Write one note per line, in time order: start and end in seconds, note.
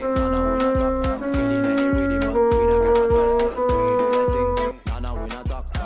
0.00 1.18 C4
1.19 2.32 C#4
2.32 3.50 A#3
3.54 4.71 B3